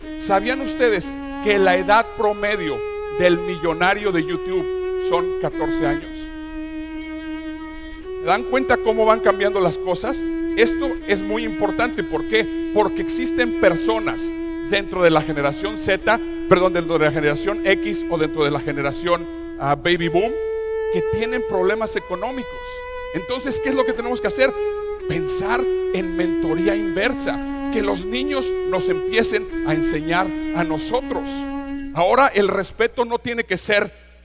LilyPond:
\new Staff \with { instrumentName = "viola" } { \time 4/4 \tempo 4 = 60 dis'4 cis'4 gis'2 | fis'4. e'8 dis'2 | fis'2 e'4 dis'4 | e'2. dis'4 |
e'1 | a'2 b'4. a'8 | gis'4 fis'4 e'4 cis'4 | fis'4. e'8 dis'4 cis'4 | }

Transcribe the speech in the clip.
¿Sabían ustedes que la edad promedio del millonario de YouTube son 14 años? ¿Se dan cuenta cómo van cambiando las cosas? Esto es muy importante. ¿Por qué? Porque existen personas dentro de la generación Z, perdón, dentro de la generación X o dentro de la generación ah, Baby Boom, que tienen problemas económicos. Entonces, ¿qué es lo que tenemos que hacer? Pensar en mentoría inversa, que los niños nos empiecen a enseñar a nosotros. Ahora el respeto no tiene que ser